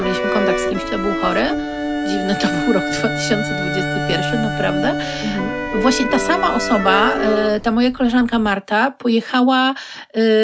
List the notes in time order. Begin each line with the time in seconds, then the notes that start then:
0.00 B3 F#4 B4 D5
0.72 C#4 E4 A4 E5
1.44 D4 F#5
2.90 D3
4.64 D4
5.00 C#4
5.36 B3 B4
5.71 A3
6.08 G3 E5
6.78 A3 C#4 A4
7.16 G4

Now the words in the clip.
mieliśmy kontakt z kimś, kto był chory, Dziwny to był rok 2021, naprawdę. Mhm. Właśnie ta sama osoba, e, ta moja koleżanka Marta, pojechała